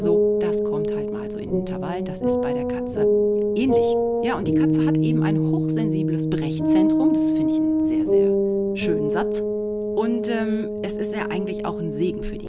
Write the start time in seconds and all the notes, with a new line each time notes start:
0.00 G#3
1.50 F#3
2.21 B3
2.94 G#3
3.68 A#3
4.43 D#3
6.59 D#4
8.06 G3
8.79 G#3